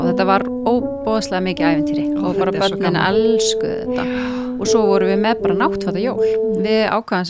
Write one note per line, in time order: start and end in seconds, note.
0.00 0.77 B3
0.79 1.56 C#4
1.56 2.32 D4
2.32 3.09 G3
3.09 3.85 A3
3.85 4.62 B3
4.64 5.40 A3
5.40 6.14 G3
6.14 6.91 A3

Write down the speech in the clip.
Og þetta var óbóðslega mikið æfintýri og bara þetta svo börnin gaman. elskuðu þetta. Og svo vorum við með bara náttfata jól. Við ákvæðum